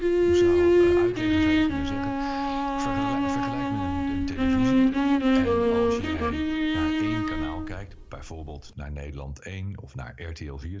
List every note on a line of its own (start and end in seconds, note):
0.00 1.12 F4
1.16 1.69 D#4
1.69 4.35 C#4
4.36 4.92 C4
4.92 5.20 C#4
5.20 5.44 C4
5.44 6.01 A#3
6.03 6.17 D#4
6.19 6.32 A#3
6.32 7.72 D#4